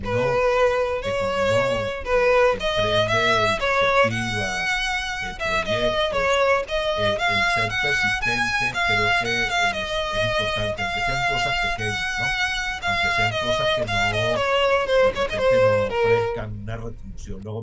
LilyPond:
\new Staff \with { instrumentName = "violin" } { \time 4/4 \tempo 4 = 117 b'2 cis''2 | b'4 dis''4 e''4 cis''4 | fis''2~ fis''8 e''8 dis''4 | cis''4 dis''4 f''4 fis''4 |
gis''4 f''4 fis''8 f''8 dis''4~ | dis''4 f''2 fis''4~ | fis''4 f''4 dis''4 f''8 dis''8 | cis''4 c''8 cis''16 dis''16 c''4 ais'4 | }